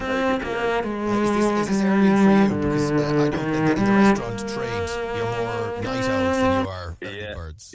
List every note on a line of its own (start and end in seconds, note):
0.00 0.40 C4
0.42 0.83 A#3
0.83 1.67 G#3
1.67 2.49 G3
2.49 3.32 D3
3.36 3.77 D#3
3.77 4.16 G3
4.16 5.83 A#3
5.84 6.65 C4